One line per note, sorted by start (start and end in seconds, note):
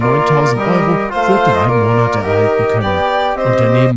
0.00 0.54 A#3
0.00 0.55 F4
0.00 1.11 A#4
0.00 0.55 D5
0.54 1.10 G3
0.54 1.09 G4
0.54 1.11 D#5
1.09 1.68 A3
1.09 2.21 F4
1.09 1.67 C5
1.09 1.53 F5
1.53 1.67 D#5
1.68 2.24 A#3
1.68 2.80 A#4
1.68 2.24 D5
2.22 2.80 D#3
2.22 3.90 G4
2.22 2.81 D#5
2.81 3.35 B3
2.81 3.37 D5
2.81 3.36 G5
3.35 3.91 C4
3.35 3.92 C5
3.35 3.92 D#5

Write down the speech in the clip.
9000 Euro für drei Monate erhalten können. Unternehmen